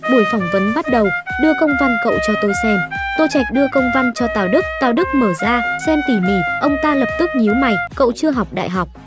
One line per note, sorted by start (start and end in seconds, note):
0.02 0.39 D#5
0.39 0.80 D5
0.83 1.03 D#5
1.03 1.24 F5
1.25 1.66 F#5
1.66 2.07 F5
2.07 2.48 D#5
2.48 2.89 F5
2.90 3.30 G5
3.30 3.51 G#5
3.54 3.72 G5
3.72 4.13 F5
4.15 4.96 D#5
4.96 5.37 C5
5.38 5.79 F5
5.79 6.21 F#5
6.22 6.61 F5
6.61 7.44 D#5
7.46 7.87 F5